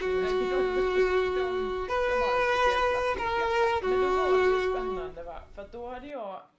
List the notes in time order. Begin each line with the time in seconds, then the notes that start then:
0.00 F#4
1.88 B4
3.18 A#4
3.81 F#4